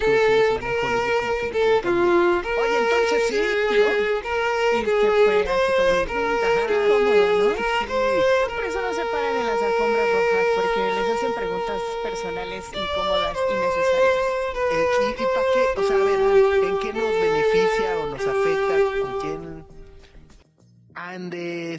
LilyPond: \new Staff \with { instrumentName = "violin" } { \time 4/4 \tempo 4 = 99 a'4 ais'4. a'8 f'4 | ais'4. gis'4. ais'4 | gis'4 c''4 ais'4 gis'4~ | gis'8 ais'8 c''4 ais'2~ |
ais'1~ | ais'4 d''4 c''2 | b'4 c''4 g'2 | a'2 g'2 | }